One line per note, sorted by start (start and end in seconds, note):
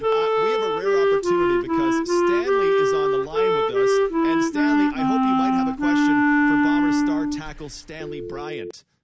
0.00 0.82 A4
0.82 1.22 G4
1.22 1.63 F4
1.65 2.05 E4
2.05 2.44 F4
2.44 3.26 G4
3.32 3.72 A4
3.72 4.09 G4
4.09 4.51 E4
4.51 4.92 D4
4.94 5.76 C4
5.77 7.42 D4